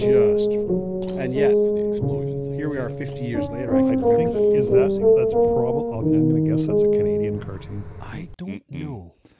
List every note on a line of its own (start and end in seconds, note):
0.00 0.67 G#3
0.68 1.34 F#3
1.34 2.01 G#3
2.01 3.34 C#3
3.34 3.67 C#4
3.70 4.02 C4
4.02 4.33 A#3
4.33 4.66 G#3
4.70 5.01 G3
5.01 5.32 A3
5.32 5.99 A#3
6.01 6.67 D#3
6.67 7.34 G#3